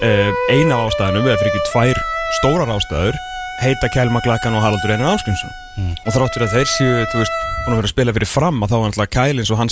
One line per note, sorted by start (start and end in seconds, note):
0.00 0.87 B4
0.88 1.70 D5
1.70 2.57 E5
2.62 6.05 F#5
6.05 7.79 E5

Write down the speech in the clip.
eina af ástæðanum eða fyrir ekki tvær stórar ástæður heita Kjælma Glakan og Haraldur Einar Áskrinsson og þrátt fyrir að þeir séu, þú veist, búin að vera að spila fyrir fram að þá var náttúrulega Kæl eins og hann